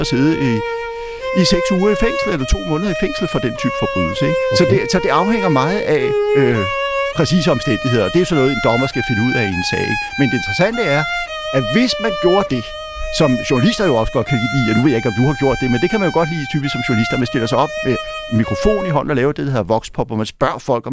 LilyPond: \new Staff \with { instrumentName = "violin" } { \time 4/4 \tempo 4 = 101 ais'2 c''4 cis''4 | dis''2 cis''4 c''4 | ais'2 gis'4 cis''4 | dis''2 f''4 g''4 |
gis''4 g''4 f''4 dis''4 | d''4 dis''2. | f''4 g''2. | f''4 dis''2 cis''4 | }